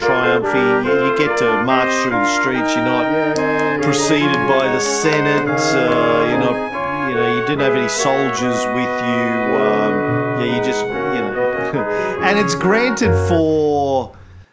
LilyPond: <<
  \new Staff \with { instrumentName = "trumpet" } { \time 4/4 \tempo 4 = 143 d''8 c''8 ais'4 c''4 d''4 | dis''4 f''4 g''2 | gis''4 f''8 ais''8 gis''4 fis''4~ | fis''4 f''4 cis''4 gis''4~ |
gis''4 fis''4 e''2 | dis''1~ | dis''4 fis''2 dis''4 | b'4 cis''4 ais'4 fis'4 | }
  \new Staff \with { instrumentName = "trumpet" } { \time 4/4 f'4 g'4 f'2 | c''4 ais'2. | c''4 gis'4 cis''2 | c''4 gis'2. |
cis''2 b'4 cis''4 | b'1~ | b'2 fis'2 | gis'2 fis'4 cis'4 | }
  \new Staff \with { instrumentName = "trombone" } { \time 4/4 ais8 c'8 d'4 c'4 ais8 d'8 | g'4 f'4 dis'2~ | dis'4 cis'8 dis'8 f'4 dis'8 cis'8 | dis'4 cis'4 f'4 dis'4 |
f'4 fis'4 gis'4 fis'4~ | fis'1~ | fis'4 dis'4 cis'4 b8 cis'8 | dis'4 cis'2 ais4 | }
  \new Staff \with { instrumentName = "tuba" } { \time 4/4 ais8 a8 g4 a4 ais4 | c'4 d'4 dis'2 | c'4 cis'4 f8 fis8 gis4~ | gis4 cis4 cis'4 c'4 |
cis'4 a4 gis4 ais4 | b1 | b,4 gis4 ais4 b8 ais8 | gis8 fis8 f8 cis8 fis4 fis,4 | }
>>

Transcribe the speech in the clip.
triumph. You, you get to march through the streets. You're not Yay. preceded by the Senate. Uh, you're not, you know, you didn't have any soldiers with you. Um, yeah, you just, you know, and it's granted for